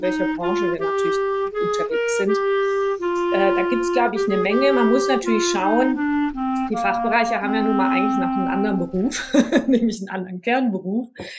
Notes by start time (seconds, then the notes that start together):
0.00 D#4
0.40 F4
0.78 G4
1.52 G#4
1.89 A#4
2.26 G4
2.99 F4
4.13 G4
4.28 G#4
4.48 G4
5.23 F4
5.59 D#4
5.94 D4
6.33 C4
6.71 A#3
7.42 C4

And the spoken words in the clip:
welcher Branche wir natürlich unterwegs sind. Äh, da gibt's glaube ich, eine Menge. Man muss natürlich schauen, die Fachbereiche haben ja nun mal eigentlich noch einen anderen Beruf, nämlich einen anderen Kernberuf,